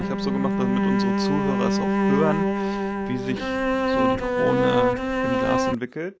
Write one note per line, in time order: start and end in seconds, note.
0.00 3.36 G3
3.39 4.18 C4
4.19 4.97 B3
4.97 5.75 C4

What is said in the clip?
Ich habe so gemacht, damit unsere Zuhörer es auch hören, wie sich so die Krone im Glas entwickelt.